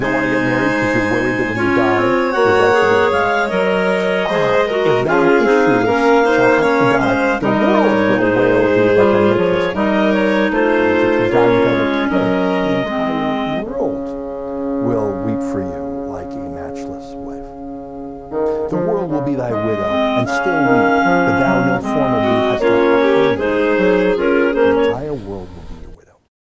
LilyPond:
<<
  \new Staff \with { instrumentName = "clarinet" } { \time 4/4 \tempo 4 = 77 gis''2. fis''4 | f''8 dis''2 f''4.~ | f''4. dis''8 cis''8 c''4. | cis''8 dis''8 cis''8 c''4 cis''4 dis''8~ |
dis''4. f''2~ f''8~ | f''1~ | f''4 dis''4 f''2 | dis''4 cis''4 c''4 ais'8 c''16 cis''16 | }
  \new Staff \with { instrumentName = "violin" } { \time 4/4 c''2 cis''2~ | cis''4. c''8 ais'8 gis'4 ais'8 | c''8 cis''8 c''8 ais'4 gis'4.~ | gis'8 ais'4 f'2 ais'8~ |
ais'8 gis'2.~ gis'8~ | gis'1~ | gis'1~ | gis'8 fis'8 f'8 g'8 gis'2 | }
  \new Staff \with { instrumentName = "clarinet" } { \time 4/4 dis'2 f'4 fis'8 gis'8~ | gis'8 ais'4 gis'8 fis'8 f'8 dis'8 cis'8 | dis'8 cis'4 dis'2 f'8~ | f'8 dis'2 cis'4.~ |
cis'8 c'4 cis'2~ cis'8~ | cis'1~ | cis'4. c'8 cis'2 | c'4 cis'4 dis'4 f'8 cis'8 | }
  \new Staff \with { instrumentName = "bassoon" } { \time 4/4 gis2 cis'8 c'8 ais4 | gis8 fis4 gis4 cis'8 c'8 ais8~ | ais4 gis8 g4 gis4 g8 | f8 g4 a4 ais8 gis8 fis8~ |
fis8 gis4 cis2~ cis8~ | cis2.~ cis8 dis8 | f8 cis8 gis4 cis8 dis8 f8 fis8 | gis4 ais4 gis8 fis8 cis'8 ais8 | }
>>